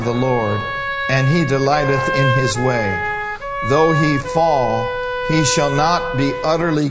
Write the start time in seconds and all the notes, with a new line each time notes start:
0.00 C#5
1.70 C5
2.54 G#4
3.40 C#5
4.23 B4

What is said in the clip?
the Lord, and he delighteth in his way. Though he fall, he shall not be utterly